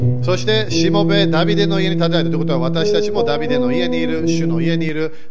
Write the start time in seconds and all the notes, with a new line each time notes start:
0.00 B2
0.70 E3
2.77 G#3
3.15 A#3
3.47 B3
4.19 E3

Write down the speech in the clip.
そして、しもべ、ダビデの家に建てられたということは、私たちもダビデの家にいる、主の家にいる。